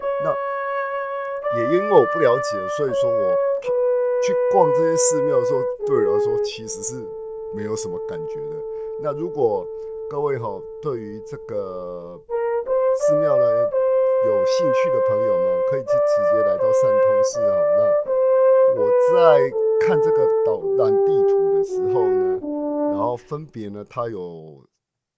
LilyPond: \new Staff \with { instrumentName = "horn" } { \time 4/4 \tempo 4 = 83 cis''2 d''2 | cis''4 b'2. | gis'4 a'2.~ | a'1~ |
a'4 ais'8 c''8 d''4 c''4~ | c''2 d''4 c''4 | d''4 c''4 b'4 a'4~ | a'8 g'4. fis'4 d'4 | }